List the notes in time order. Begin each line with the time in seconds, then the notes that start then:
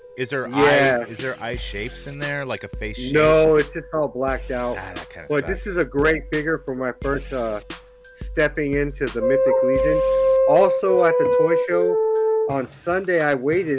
0.00 B4
9.19 C5
10.84 B4
11.69 A4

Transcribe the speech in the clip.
Is there Yeah. eye? Is there eye shapes in there, like a face shape? No, it's just all blacked out. Ah, that kind of. But this is a great figure for my first uh, stepping into the Mythic Legion. Also at the toy show on Sunday, I waited.